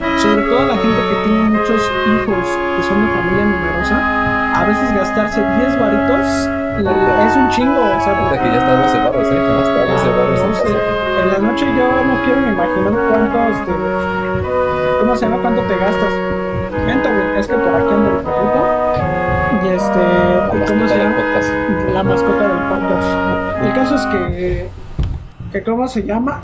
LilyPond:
<<
  \new Staff \with { instrumentName = "flute" } { \time 4/4 \tempo 4 = 79 e''4 dis''2 cis''4~ | cis''4 dis''2 e''4~ | e''4 a''4 gis''4 fis''4 | e''4 dis''2 cis''4~ |
cis''2. dis''4 | cis''2 b'4 cis''4 | dis''4 cis''4 dis''4 b'4~ | b'4 cis''4 dis''2 | }
  \new Staff \with { instrumentName = "oboe" } { \time 4/4 dis''8 cis''4. c''4 gis'4~ | gis'1~ | gis'4 fis'4 b'8 cis''8 dis''4 | cis''2 c''4 gis'4~ |
gis'4 fis'8 gis'8 ais'4 b'4 | ais'2 gis'4 fis'8 e'8 | dis'4 gis'4 ais'4 gis'4~ | gis'4 f'4 ais'4 gis'8 fis'8 | }
  \new Staff \with { instrumentName = "clarinet" } { \time 4/4 e'8 gis'8 a'4 gis'8 fis'8 f'4~ | f'4 c'2 cis'4~ | cis'4 fis'4 e'4 dis'4 | gis'4 a'4 gis'8 fis'8 e'4~ |
e'8 dis'8 cis'4 fis'2~ | fis'2 dis'4 cis'4 | b2 ais4 dis'4~ | dis'4 cis'2 c'4 | }
  \new Staff \with { instrumentName = "bassoon" } { \time 4/4 cis'4 fis4 gis4 cis4~ | cis4 gis2 cis'4~ | cis'4 dis'4 e'4 c'4 | cis'4 fis4 gis4 cis4 |
cis'8 b8 ais8 gis8 fis4 b4 | fis2 gis4 ais4 | b4 f4 g4 gis4~ | gis4 ais8 gis8 fis4 gis4 | }
>>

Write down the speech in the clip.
Sobre todo la gente que tiene muchos hijos que son de familia numerosa. A veces gastarse 10 varitos Ahorita- es un chingo. O sea, porque que ya está a 12 baros, ¿eh? Ya está ya 12 baros 12. el pasaje. En la noche yo no quiero ni imaginar cuánto, este, ¿cómo se llama? ¿Cuánto te gastas? Ven, Toby, es que por aquí anda el perrito. Y este, La ¿y cómo mascota se del llama? podcast. La mascota del podcast. El caso es que, que ¿cómo se llama?